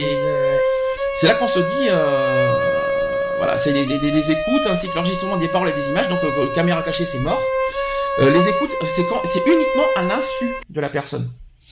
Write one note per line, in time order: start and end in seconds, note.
0.00 0.97 C5
0.97 3.87 C#5
3.87 4.83 D#5
4.85 7.27 C#5
7.27 7.72 C5
7.72 8.67 C#5
8.67 10.61 C5